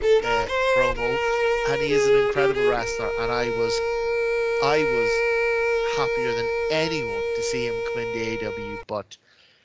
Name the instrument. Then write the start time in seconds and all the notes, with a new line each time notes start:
violin
0.01 A4
0.22 A#4
0.48 C5
0.95 A#4
1.88 G#4
2.35 G4
2.54 G#4
2.78 A#4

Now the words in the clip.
uh, promo, and he is an incredible wrestler. And I was, I was happier than anyone to see him come into AEW, but